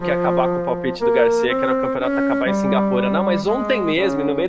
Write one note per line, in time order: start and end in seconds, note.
0.00 0.98 F3
0.99 1.47 A#3
1.47 1.97 C4
2.00 2.45 C#4
2.45 3.44 G3
3.46 3.95 G#3
3.95 4.44 C#3